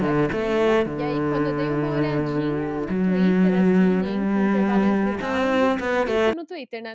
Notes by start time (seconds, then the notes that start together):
0.00 D3
0.32 A3
0.85 D3
2.89 F#3
4.04 G3
5.21 C4
5.79 B3
6.07 A3